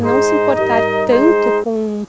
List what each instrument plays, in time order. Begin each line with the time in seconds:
0.00 tuba G#3, trombone D#4, horn G#4, trumpet C5
0.55 tuba G3, horn A#4, trumpet D#5
1.10 tuba G#3, horn G#4, trumpet C5